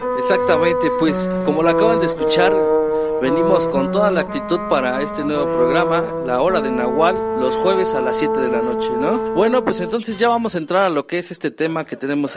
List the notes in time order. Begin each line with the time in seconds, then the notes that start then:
0.00 B3
1.06 F#3
1.60 E3
2.17 D#3
3.23 E3
3.73 F#3
4.27 G#3
5.32 E3
6.47 A3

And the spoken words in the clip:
Exactamente, pues como lo acaban de escuchar, venimos con toda la actitud para este nuevo programa, La Hora de Nahual, los jueves a las 7 de la noche, ¿no? Bueno, pues entonces ya vamos a entrar a lo que es este tema que tenemos